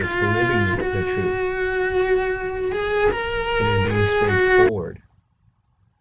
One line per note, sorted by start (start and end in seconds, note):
0.01 0.79 F4
0.80 2.71 F#4
2.71 3.10 G#4
3.11 3.89 A#4
3.90 4.29 G#4
4.29 4.68 F#4